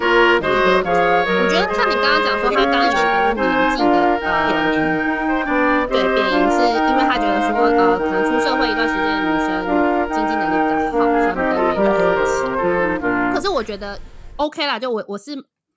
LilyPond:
<<
  \new Staff \with { instrumentName = "flute" } { \time 4/4 \tempo 4 = 143 cis''4 dis''4 f''4 dis''4~ | dis''2 f''4 g''4 | gis''4 f''4 g''2~ | g''2 dis''4 f''4 |
g''4 f''2 g''4~ | g''2. f''4 | g''2 f''4 dis''4 | d''4 c''2 ais'4 | }
  \new Staff \with { instrumentName = "oboe" } { \time 4/4 ais'4 c''4 cis''2 | c''2 cis''2 | c''4 ais'2.~ | ais'8 c''8 d''4 c''4. ais'8~ |
ais'4 c''4 ais'2~ | ais'1~ | ais'2~ ais'8 gis'8 g'8 a'8 | ais'2 a'4 f'4 | }
  \new Staff \with { instrumentName = "clarinet" } { \time 4/4 f'4 fis'4 gis'4 ais'4 | gis'2. ais'4 | dis'4 f'4 dis'2~ | dis'4 d'4 g'4 f'4 |
dis'8 d'8 dis'4 d'4 dis'4~ | dis'2. f'4 | dis'2 d'4 dis'8 f'8 | g'2 f'8 dis'8 d'4 | }
  \new Staff \with { instrumentName = "bassoon" } { \time 4/4 ais4 gis8 fis8 f4 fis4 | gis2 cis'4 ais4 | c'4 d'4 dis'4 dis4 | dis'4 b4 c'4 d'4 |
dis'4 gis4 ais4 dis4~ | dis2 dis'4 d'4 | dis'4 dis4 ais4 c'4 | g8 f8 dis8 c8 f4 ais,4 | }
>>